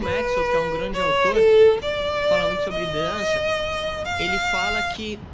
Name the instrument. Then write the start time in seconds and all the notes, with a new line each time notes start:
violin
0.01 B4
0.93 C#5
1.33 A4
1.82 D5
2.70 D#5
4.04 F5